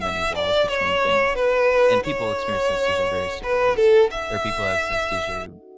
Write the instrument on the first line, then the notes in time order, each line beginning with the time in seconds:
violin
0.00 E5
0.35 D5
0.68 C#5
1.35 B4
2.03 C#5
3.43 B4
3.76 A4
4.10 E5